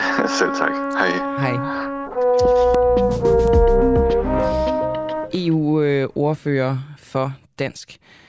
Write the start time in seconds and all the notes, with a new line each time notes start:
0.00 C#4
2.13 B3
3.19 A#3
4.24 D#4